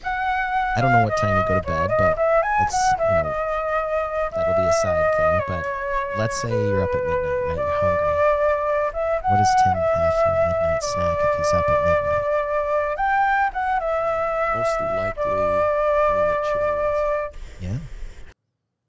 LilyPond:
\new Staff \with { instrumentName = "flute" } { \time 4/4 \tempo 4 = 111 fis''4. f''8 dis''4 cis''8 dis''8 | e''8 gis''8 fis''8 e''8 dis''2 | e''4 dis''4 cis''2 | b'2 d''2~ |
d''8 e''8 fis''4 e''2 | d''1 | g''4 fis''8 e''2~ e''8 | d''1 | }